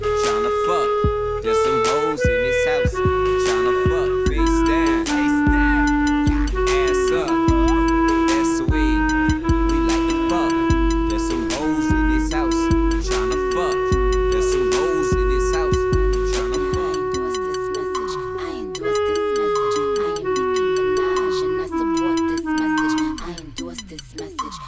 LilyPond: \new Staff \with { instrumentName = "clarinet" } { \time 4/4 \tempo 4 = 83 gis'2 a'4 b'4 | fis'2 e'4 d'4~ | d'4 fis'4 e'2 | dis'4 e'2. |
dis'4 e'4 fis'2~ | fis'1~ | fis'2 gis'2 | fis'2 e'4 dis'4 | }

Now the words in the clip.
tryna fuck. There's some hoes in this house tryna fuck. Face down, Face down. ass up. That's the way we like to fuck. There's some hoes in this house tryna fuck. There's some hoes in this house tryna fuck. this message. I endorse this message. I am Nicki Minaj and I support this message. I endorse this message.